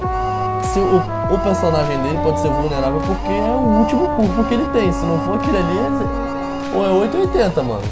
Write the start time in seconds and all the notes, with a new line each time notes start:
0.00 F#4
1.06 E4
2.13 D4
2.69 C#4
3.20 D4
4.25 C#4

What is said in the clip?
se o, o personagem dele pode ser vulnerável porque é o último corpo que ele tem. Se não for aquele ali, ou é 8 ou 80, mano.